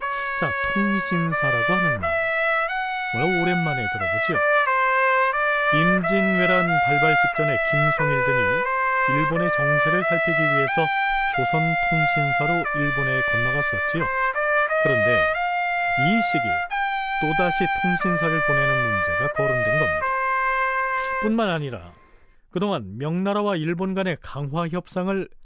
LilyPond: \new Staff \with { instrumentName = "trumpet" } { \time 4/4 \tempo 4 = 90 cis''2 d''4 e''4 | fis''2 e''8 d''8 c''4 | d''4 e''4 f''4 e''4 | b'4 c''4 d''4 e''4 |
g''4 f''2 d''4~ | d''4 c''8 d''8 dis''4 f''4~ | f''4 g''2 d''4~ | d''4 dis''4 c''2 | }